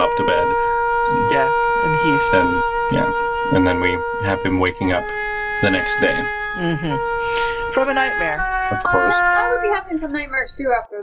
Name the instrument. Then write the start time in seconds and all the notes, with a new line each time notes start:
oboe
0.00 A#4
4.94 G#4
6.89 A#4
7.88 G#4
8.37 F#4
8.83 F4